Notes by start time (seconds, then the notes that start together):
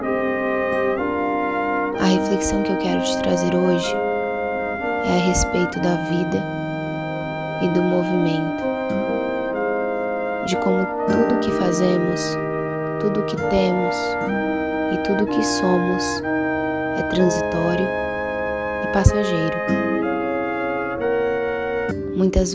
0.00 C4 G4 C5 D#5
0.96 D4 F4 A#4 F5
1.93 D#4 G5
2.87 C4 C5
3.83 G#3 F5
4.78 A#3 D4 A#4
5.72 D#3 D#4 G5
7.65 D#4
8.12 D4
8.59 C4 C5
9.06 A#3
9.51 G#3 F5
10.50 A#3 D4 A#4
10.98 D#5
11.47 D#3 G4
13.36 A#3 D4 F5
14.28 D#4 G5
15.26 D4 F4 G#5
16.20 D#4 G5
17.15 G#3 C5 G#5
19.06 G#4 D#5
19.99 C#4 C#5 F5
20.96 A#3 A#4 F#5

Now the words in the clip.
A reflexão que eu quero te trazer hoje é a respeito da vida e do movimento, de como tudo que fazemos, tudo que temos e tudo que somos é transitório e passageiro. Muitas